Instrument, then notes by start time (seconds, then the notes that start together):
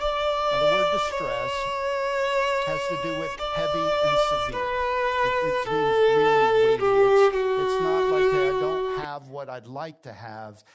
violin
0.00 D5
1.11 C#5
3.38 D5
4.52 B4
5.65 A4
6.79 G4
7.33 F#4